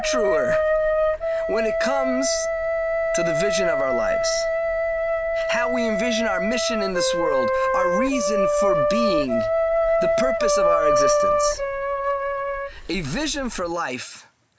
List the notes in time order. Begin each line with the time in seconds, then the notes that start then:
0.00 D#5
1.20 E5
6.93 C5
8.09 D5
9.27 E5
10.38 D5
11.56 C#5